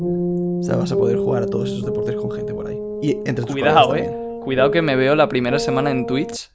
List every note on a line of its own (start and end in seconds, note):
0.00 0.90 F3
0.90 1.81 G3
1.82 3.62 G#3
3.62 4.53 A#3
4.55 5.46 G#3
5.48 6.36 A#3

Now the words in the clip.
O sea, vas a poder jugar a todos esos deportes con gente por ahí. Y entre tus Cuidado, colegas eh. también. Cuidado que me veo la primera semana en Twitch.